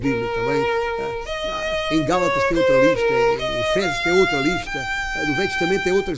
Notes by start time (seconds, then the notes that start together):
0.02 A#4
1.25 D#5
2.11 C#5
2.54 C5
2.95 A#4
3.39 D#5
3.80 F5
4.65 G5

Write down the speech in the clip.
bíblico também, ah, ah, em Gálatas tem outra lista, em Efésios tem outra lista, ah, no Velho Testamento tem outras